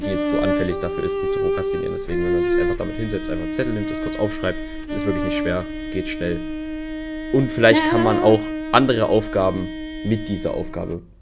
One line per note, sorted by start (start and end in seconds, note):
0.01 0.68 D4
0.68 2.08 G4
2.08 2.78 F4
2.78 4.87 D#4
4.87 5.57 D4
5.58 10.95 D#4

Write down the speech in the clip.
die jetzt so anfällig dafür ist, die zu prokrastinieren. Deswegen, wenn man sich einfach damit hinsetzt, einfach einen Zettel nimmt, das kurz aufschreibt, das ist wirklich nicht schwer, geht schnell. Und vielleicht ja. kann man auch andere Aufgaben mit dieser Aufgabe